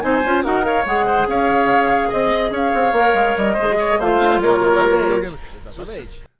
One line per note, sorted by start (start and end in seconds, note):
0.00 0.24 C4
0.00 0.21 D#4
0.00 0.44 C5
0.00 0.42 G#5
0.24 0.44 C#4
0.24 0.44 F4
0.44 0.85 D#4
0.44 0.62 F#4
0.44 0.65 A#4
0.44 0.64 F#5
0.62 0.83 A#4
0.62 1.06 C#5
0.62 0.85 F5
0.85 1.27 G#3
0.85 2.94 G#4
0.85 1.27 F#5
1.06 1.26 C5
1.27 2.10 C#4
1.27 2.08 C#5
1.27 2.11 F5
2.08 2.51 C4
2.08 2.50 D#5
2.08 2.52 D#5
2.51 2.71 C#4
2.51 3.53 C#5
2.51 3.37 F5
2.74 2.92 C4
2.92 3.13 A#3
2.92 3.57 A#4
3.13 3.34 G#3
3.37 3.57 G3
3.37 4.00 D#5
3.53 3.98 G#3
3.53 4.00 G#4
3.53 3.74 C5
3.79 3.99 C#5
3.99 4.41 A3
3.99 5.26 F4
3.99 4.41 C5
3.99 4.41 F5
4.41 5.24 A#3
4.41 5.26 A#4
4.41 5.26 C#5